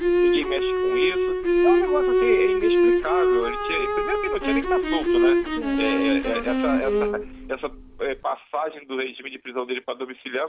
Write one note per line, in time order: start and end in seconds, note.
0.00 0.40 F4
0.44 1.44 F#4
1.44 1.83 F4
1.83 2.61 F#4
2.61 3.01 F4
3.05 3.42 F#4
3.42 4.41 G#4
4.41 4.61 C#4
4.63 4.83 F#4
4.83 5.03 D#4
5.04 5.44 F4
5.45 5.61 D#4
5.61 6.21 C#4
6.23 6.32 C4
6.32 6.42 A#3
6.43 6.81 C4
6.81 7.21 G#3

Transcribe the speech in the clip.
ninguém mexe com isso. É um negócio assim, é inexplicável. Ele tinha, primeiro que não tinha nem que estar tá solto, né? É. É, é, é essa essa, essa é, passagem do regime de prisão dele para domiciliar